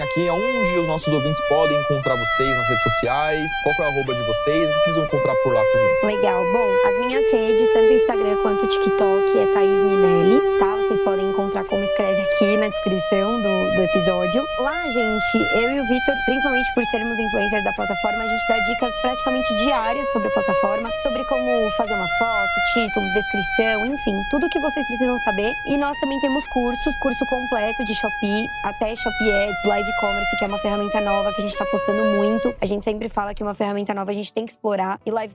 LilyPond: \new Staff \with { instrumentName = "violin" } { \time 4/4 \tempo 4 = 59 c''4 d''4 e''4 g''4 | d''4 c''4 b'4 a'4 | g'2.~ g'8 d''8~ | d''8 dis''2 f''4 g''8~ |
g''8 gis''4 f''4 dis''4 cis''8~ | cis''8 dis''4 f''4 g''4 gis''8~ | gis''4. ais''8 gis''2~ | gis''8 fis''8 f''4 dis''4 cis''4 | }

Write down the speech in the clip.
aqui aonde os nossos ouvintes podem encontrar vocês nas redes sociais, qual é o arroba de vocês, o que eles vão encontrar por lá também. Legal. Bom, as minhas redes, tanto Instagram quanto TikTok, é Thaís Minelli, tá? Vocês podem encontrar como escreve aqui na descrição do, do episódio. Lá, gente, eu e o Vitor, principalmente por sermos influencers da plataforma, a gente dá dicas dicas praticamente diárias sobre a plataforma, sobre como fazer uma foto, título, descrição, enfim, tudo que vocês precisam saber. E nós também temos cursos, curso completo de Shopee, até Shopee Ads, Live Commerce, que é uma ferramenta nova que a gente está postando muito. A gente sempre fala que uma ferramenta nova a gente tem que explorar e Live